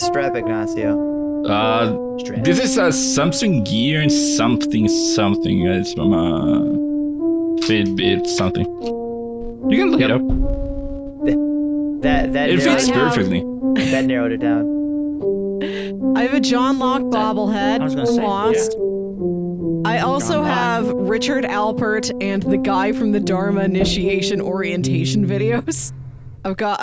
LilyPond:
\new Staff \with { instrumentName = "tuba" } { \time 4/4 \tempo 4 = 75 f'8 e'8 d'4 b4 c'4 | cis'4 d'4 e'4 f'8 e'8 | d'4 e'4 f'4 ais4 | c'4 cis'4 d'4 c'4 |
b4 c'4 d'4 g4 | c'4 b4 c'8 ais8 a8 g8 | f8 e8 f4 b2 | c'4 f4 g4 c4 | }